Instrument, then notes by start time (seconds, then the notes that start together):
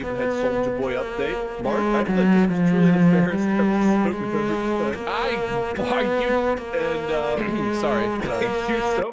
cello
0.03 B3
0.82 A#3
1.64 G#3
2.07 F#3
2.48 F3
3.30 G3
4.11 G#3
4.94 A#3
5.76 B3
6.57 A#3
7.37 G#3
8.25 A#3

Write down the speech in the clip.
even had Soldier Boy update. Mark, I feel like this was truly the fairest episode we've ever done. I why you? And um, sorry, sorry. thank you so